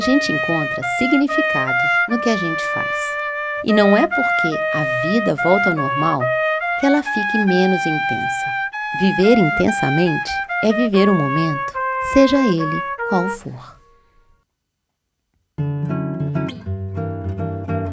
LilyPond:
\new Staff \with { instrumentName = "trumpet" } { \time 4/4 \tempo 4 = 143 dis''2 f''4 dis''4 | f''4 d''2.~ | d''8. dis''4 f''4 dis''4~ dis''16~ | dis''8. f''4 cis''4 dis''4 f''16~ |
f''16 fis''8 gis''4 g''2~ g''16~ | g''8. gis''4~ gis''16 f''4 g''4 | gis''8 g''8 f''8 dis''8 cis''2 | c''2 cis''4 ais'4 | }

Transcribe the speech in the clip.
gente encontra significado no que a gente faz. E não é porque a vida volta ao normal que ela fique menos intensa. Viver intensamente é viver o momento seja ele qual for.